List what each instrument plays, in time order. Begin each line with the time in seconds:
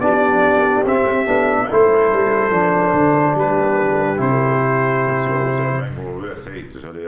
0.00 tuba B3, trombone D4, horn G4, trumpet D5
0.84 tuba C4, trombone C4, trumpet E5
1.25 tuba B3, trombone D4
1.68 tuba A3, trombone E4, horn A4, trumpet C5
2.12 tuba G3
2.50 tuba F3, trombone D4
2.93 tuba D3
3.34 tuba G3, horn G4, trumpet B4
4.17 tuba C3, trombone E4, trumpet C5